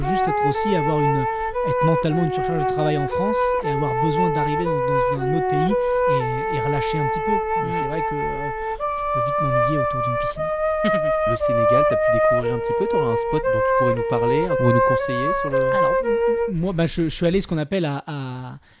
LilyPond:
\new Staff \with { instrumentName = "flute" } { \time 4/4 \tempo 4 = 116 fis'8 gis'8 a'2 b'4 | fis'2 b'4 a'4~ | a'4 b'4 fis'4 b'4 | a'1~ |
a'4 d''2. | dis''2 d''4 dis''4 | ais'2 c''4 ais'4 | c''4 cis''4 c''4 ais'4 | }